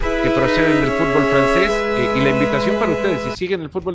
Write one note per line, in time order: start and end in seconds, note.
0.00 0.42 E4
0.00 3.35 G#4
0.00 0.85 B4
0.00 3.35 E5
0.42 0.84 D#4
0.84 1.67 C#4
0.84 1.68 C#5
1.67 3.35 G#3
1.67 3.35 B4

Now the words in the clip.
que proceden del fútbol francés eh, y la invitación para ustedes, si siguen el fútbol